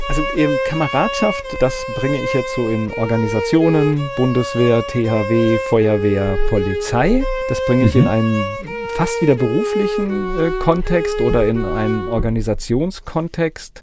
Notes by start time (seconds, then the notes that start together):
0.00 C#5
0.35 C5
0.70 C#5
1.43 C5
2.88 A#4
3.60 G#4
3.97 C#5
5.03 C5
5.78 G#4
7.19 C5
7.91 C#5
8.66 A#4
9.36 G#4
10.08 F#4
10.84 G#4
11.54 F#4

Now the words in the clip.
also eben Kameradschaft, das bringe ich jetzt so in Organisationen, Bundeswehr, THW, Feuerwehr, Polizei. Das bringe ich mhm. in einen fast wieder beruflichen äh, Kontext oder in einen Organisationskontext.